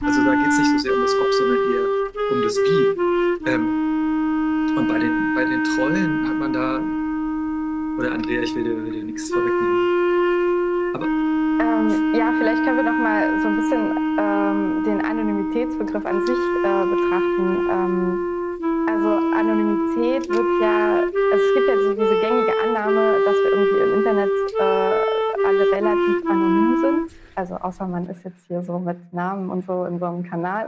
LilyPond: \new Staff \with { instrumentName = "clarinet" } { \time 4/4 \tempo 4 = 71 d'4 g'4. gis'8 g'8 f'8 | dis'1~ | dis'2. f'4~ | f'4 dis'2.~ |
dis'2. f'4~ | f'2 e'2 | f'4 g'4 a'4 g'4~ | g'4 a'4 g'8 f'8 e'4 | }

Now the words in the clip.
Also da geht es nicht so sehr um das Ob, sondern eher um das Wie. Ähm, und bei den, bei den Trollen hat man da oder Andrea, ich will dir, will dir nichts vorwegnehmen. Aber ähm, ja, vielleicht können wir noch mal so ein bisschen ähm, den Anonymitätsbegriff an sich äh, betrachten. Ähm, also Anonymität wird ja, also es gibt ja so diese gängige Annahme, dass wir irgendwie im Internet äh, alle relativ anonym sind. Also außer man ist jetzt hier so mit Namen und so in so einem Kanal